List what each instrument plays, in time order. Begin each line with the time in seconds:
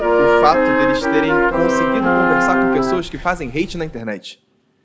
0.00 bassoon A#3, clarinet F4, oboe A#4, flute D5
0.49 bassoon C4, clarinet D#4, oboe G#4, flute C5
0.99 bassoon C#4, clarinet E4, oboe G4, flute A#4
1.26 clarinet F4, oboe F4
1.49 bassoon E3, clarinet C4, oboe G4, flute C5
2.00 bassoon F3, oboe F4, flute G#4
2.49 bassoon C3, flute G4
2.76 oboe E4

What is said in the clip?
o fato deles terem conseguido conversar com pessoas que fazem hate na internet.